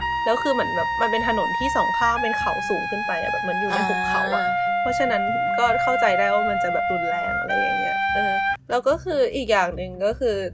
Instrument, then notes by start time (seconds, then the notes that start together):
trumpet
0.00 A#5
2.15 G#5
4.31 F5
7.48 G5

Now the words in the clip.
แล้วคือเหมือนแบบมันเป็นถนนที่สองข้างเป็นเขาสูงขึ้นไปอะแบบเหมือนอยู่ในหุบเขาอะเพราะฉะนั้นก็เข้าใจได้ว่ามันจะแบบรุนแรงอะไรอย่างเงี้ยเออแล้วก็คืออีกอย่างหนึ่งก็คือ